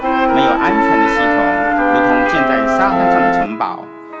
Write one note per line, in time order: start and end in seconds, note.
0.00 0.58 C4
0.00 1.17 E4
0.00 0.28 C5
0.00 0.55 G5
0.28 0.57 A#4
0.55 1.15 C#4
0.55 1.75 A4
0.55 1.13 A5
1.14 1.73 D4
1.14 2.31 D4
1.14 2.30 F5
1.76 2.32 B3
1.76 2.90 G4
2.31 3.46 C4
2.31 2.90 C4
2.31 2.88 E5
2.88 3.46 F3
2.88 3.46 A4
2.88 3.46 F5